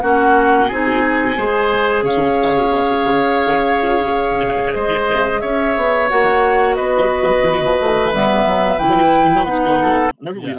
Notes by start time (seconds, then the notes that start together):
0.00 A#3 C#4 F#4 F#5
0.67 C4 D#4 G#4 G#5
1.36 G#3 G#4 C5
2.03 C#4 C#5 F5
4.73 G#3 C5 D#5
5.40 C#4 C#5 E5
5.76 B3
6.08 A#3 F#4 F#5
6.74 B3 B4 D#5
7.80 A3
8.12 G3 B3 E5
8.46 F#3
8.77 E3 E4 G5
9.43 B3 D#4 F#5
9.81 A4